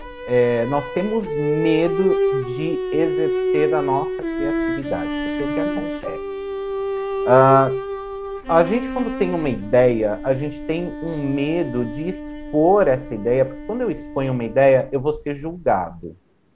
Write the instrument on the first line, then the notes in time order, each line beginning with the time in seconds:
viola
0.00 B4
1.25 A4
1.83 G4
2.42 F#4
4.21 E4
4.82 D4
6.03 G4
8.43 C4
9.59 D4